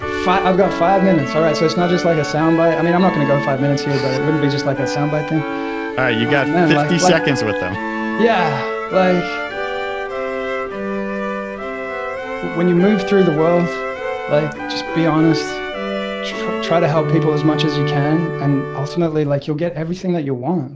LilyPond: <<
  \new Staff \with { instrumentName = "trumpet" } { \time 4/4 \tempo 4 = 101 d''4 e''2 fis''4 | gis''4 a''4 fis''2 | g''2 fis''2 | gis''4 a''4 e''4 f''4 |
g''4 e''4 d''4. e''8~ | e''8 fis''4 g''4 e''4 fis''8~ | fis''8 g''4 fis''4 e''4.~ | e''8 d''2.~ d''8 | }
  \new Staff \with { instrumentName = "violin" } { \time 4/4 a'4. b'8 cis''4 d''8 cis''8 | b'4 cis''4 a'2 | b'4 a'2. | b'4 cis''2 d''4~ |
d''4 c''4 b'4. c''8~ | c''4. d''4 c''4.~ | c''8 b'4 a'8 d''4. cis''8~ | cis''8 a'2.~ a'8 | }
  \new Staff \with { instrumentName = "clarinet" } { \time 4/4 fis'4 e'4 a'2 | e'2 d'2~ | d'4 e'4 d'2~ | d'4 e'4 a'2 |
g'1~ | g'8 a'4 g'2 a'8~ | a'8 d'8 e'8 fis'4 b'4 a'8 | g'8 fis'2.~ fis'8 | }
  \new Staff \with { instrumentName = "double bass" } { \time 4/4 d'4 cis'4 a4 d'4 | e'4 a4 d'4 cis'4 | b4 cis'4 d'4. cis'8 | b4 a2 d'4 |
b4 c'4 g4. c'8 | b8 c'8 a8 b4 c'4 b8 | a8 b8 cis'8 d'4 g4 a8~ | a8 d2.~ d8 | }
>>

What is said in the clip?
Five, I've got five minutes. All right, so it's not just like a soundbite. I mean, I'm not going to go five minutes here, but it wouldn't be just like a soundbite thing. All right, you oh, got oh, man, 50 like, seconds like, with them. Yeah, like when you move through the world, like just be honest, tr- try to help people as much as you can, and ultimately, like you'll get everything that you want.